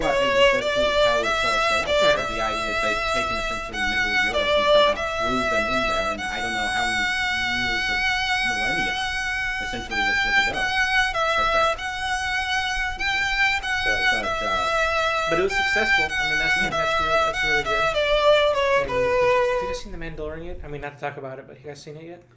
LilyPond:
\new Staff \with { instrumentName = "violin" } { \time 4/4 \tempo 4 = 97 cis''4 d''4 e''4 d''8 e''8~ | e''2 fis''4 d''4 | e''2 fis''2~ | fis''1 |
g''4 fis''4 e''4 fis''4~ | fis''4 g''4 fis''4 e''4~ | e''4 g''4 fis''4 e''4 | fis''8 e''8 d''4 cis''8 b'4. | }